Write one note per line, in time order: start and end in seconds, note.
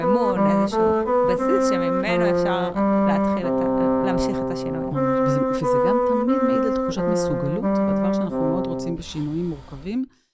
0.00 0.34 B3
0.35 0.69 G3
0.70 1.04 A3
1.04 1.37 B3
1.37 2.05 C4
2.05 2.73 F3
2.73 3.40 G3
3.40 4.92 C3
4.93 5.60 C4
5.60 6.26 B3
6.26 6.93 C4
6.96 7.61 F3
7.61 8.27 G3
8.27 8.95 C3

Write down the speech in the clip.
אמון, איזשהו בסיס שממנו אפשר להתחיל את ה... להמשיך את השינוי. ממש. וזה, וזה גם תמיד מעיד על תחושת מסוגלות, והדבר שאנחנו מאוד רוצים בשינויים מורכבים,